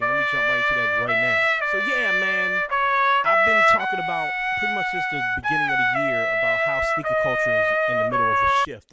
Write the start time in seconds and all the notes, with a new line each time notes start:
0.00 D5
1.07 E5
1.61 D5
2.70 C#5
3.24 E5
3.79 F#5
5.43 G#5
5.68 F#5
5.95 E5
7.03 D#5
8.11 C#5